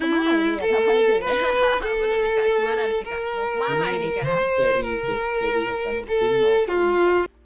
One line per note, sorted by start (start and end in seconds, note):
0.00 0.59 E4
0.61 1.20 A4
1.20 1.81 B4
1.82 3.03 A4
3.04 4.24 A#4
4.24 4.82 C5
4.82 6.03 A#4
6.08 6.68 A4
6.68 7.26 F4